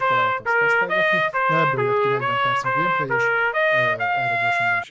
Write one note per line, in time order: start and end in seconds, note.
0.00 0.43 C5
0.45 0.88 A#4
0.88 1.32 D#5
1.33 1.77 C5
1.77 2.20 G#4
2.20 2.64 C#5
2.64 3.08 C5
3.09 3.53 A#4
3.53 3.97 D#5
3.99 4.84 F5